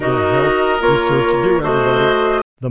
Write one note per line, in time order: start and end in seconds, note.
0.00 0.80 D#4
0.00 0.79 F#4
0.00 1.62 A#4
0.00 0.81 D#5
0.79 1.61 A#3
0.79 1.60 F4
0.79 1.62 C#5
1.61 2.42 A3
1.61 2.42 F#4
1.61 2.42 C5
1.61 2.42 D#5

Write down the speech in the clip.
the health research you do, everybody, the